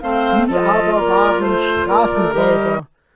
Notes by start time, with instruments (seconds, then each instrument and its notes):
0.00 bassoon A3, clarinet C4, oboe C5, flute F5
0.47 bassoon F3, clarinet F4, oboe A4, flute D#5
0.94 bassoon A#3, oboe A#4, flute D5
1.40 bassoon A3, flute C5, oboe C5
1.87 bassoon A#3, oboe A#4, flute D5
2.13 bassoon A3
2.31 bassoon G3, clarinet G4, flute D#5